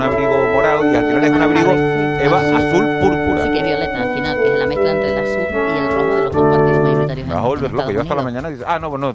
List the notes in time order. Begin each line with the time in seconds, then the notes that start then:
0.00 C#4 E4 A4 E5
0.79 D4 F#5
1.58 D3
2.37 D4
3.57 C#4
3.97 B3 B4
4.36 A3
4.74 G3 E5
5.51 A3 C#4 A4
5.93 G4
6.30 D3 A3 F#4 D5